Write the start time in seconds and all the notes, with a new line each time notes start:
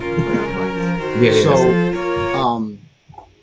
0.00 A#3 C#4 F4 A#4
0.25 G#3
0.48 F#3 A#4
0.75 F3
0.98 D#3 F#4 C5
1.44 F3 F4 A4
1.92 A#3 A#4 C#5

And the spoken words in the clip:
for that price. yeah. So, um,